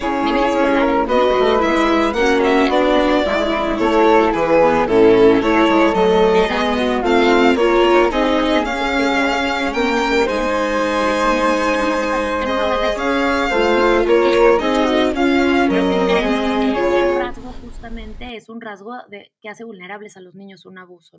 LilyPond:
<<
  \new Staff \with { instrumentName = "violin" } { \time 4/4 \tempo 4 = 111 cis''2 dis''4 e''4 | fis''8 e''8 d''2 cis''4 | b'4 a'4 cis''4 dis''4~ | dis''4 f''4 cis''4 dis''4 |
f''2 g''4 gis''4~ | gis''2. dis''4 | f''2 cis''4 dis''4 | f''4 dis''2 cis''4 | }
  \new Staff \with { instrumentName = "flute" } { \time 4/4 gis'4. ais'8 b'2 | fis'2 e'4 a'4 | gis'4 e'4 a'2 | gis'8 fis'8 f'4 ais'4 gis'4~ |
gis'2 ais'4 c''4~ | c''1 | cis''4 c''4 ais'4 gis'8 fis'8 | f'4 ais'4 gis'2 | }
  \new Staff \with { instrumentName = "viola" } { \time 4/4 e'2 fis'4 e'4 | cis'4 d'4 e'2~ | e'8 b8 cis'4 e'4 a4 | b4 c'4 f'4 dis'4 |
cis'2. dis'4~ | dis'2. gis'4~ | gis'4 f'2 dis'4 | cis'4. c'16 ais16 c'4 f'4 | }
  \new Staff \with { instrumentName = "bassoon" } { \time 4/4 cis4 cis'4 b8 a8 gis4 | ais4 b4 gis4 a4 | e4 a,4 a8 gis8 fis4 | gis4 a4 ais4 c'4 |
cis'2 ais4 gis4~ | gis1 | cis'4 a4 ais4 c'4 | cis'4 fis4 gis4 cis4 | }
>>